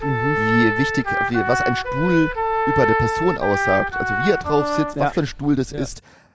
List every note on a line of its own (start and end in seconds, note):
0.00 1.04 A4
1.04 1.30 G4
1.33 1.84 F#4
1.84 2.35 B4
2.35 3.39 A4
3.39 3.91 G4
3.91 4.43 F#4
4.43 4.95 D4